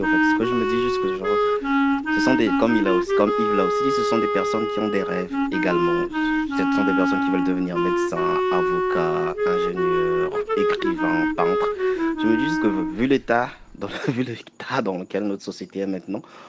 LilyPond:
\new Staff \with { instrumentName = "clarinet" } { \time 4/4 \tempo 4 = 148 dis'4 fis'2 gis'4 | cis'4 dis'4 cis'8 dis'8 f'8 g'8 | gis'1~ | gis'4 cis'8 dis'8 f'4 dis'4 |
cis'2. f'4 | fis'2. gis'4 | fis'4. gis'16 a'16 gis'8 fis'16 e'16 dis'4 | gis'4 fis'8 e'8 dis'2 | }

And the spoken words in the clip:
Au fait, ce que je me dis juste que genre, ce sont des, comme il a comme Yves l'a aussi dit, ce sont des personnes qui ont des rêves également ce sont des personnes qui veulent devenir médecin, avocat, ingénieur, écrivain, peintre. Je me dis que vu l'état dans, lequel notre société est maintenant,